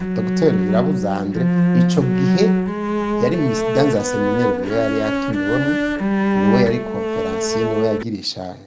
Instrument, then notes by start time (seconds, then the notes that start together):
cello
0.00 F#3
1.35 F3
2.00 F#3
2.67 G#3
3.32 A3
3.96 B3
4.69 C#4
5.33 D4
5.99 G3
6.68 A3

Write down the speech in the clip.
Dr birabuza Andre. Ico gihe yari mu danza seminaire buyo yari yatumiwemo ni we yari konferansiye ni we yagirisha